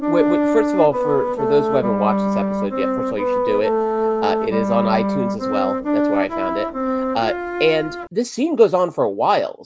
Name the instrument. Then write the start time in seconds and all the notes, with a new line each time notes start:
bassoon
0.00 D4
0.91 B3
1.36 A3
1.80 G3
2.69 C4
3.17 B3
3.61 A3
4.49 G3
5.37 C4
5.83 D4
6.28 E4
6.72 C4
7.17 F4